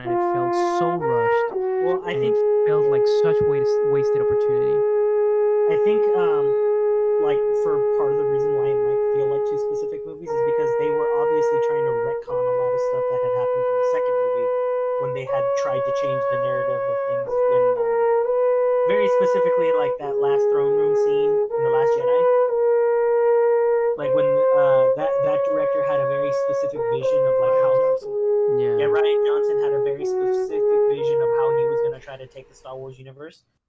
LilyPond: \new Staff \with { instrumentName = "horn" } { \time 4/4 \tempo 4 = 60 f'4 ais'8 fis'8 gis'2~ | gis'1~ | gis'2~ gis'16 ais'4.~ ais'16~ | ais'16 b'2. cis''8.~ |
cis''4~ cis''16 b'8 ais'8 b'4.~ b'16 | gis'4. ais'8 b'8 ais'4. | c''4 cis''4.~ cis''16 ais'16 c''4 | gis'2 fis'8 gis'8 ais'4 | }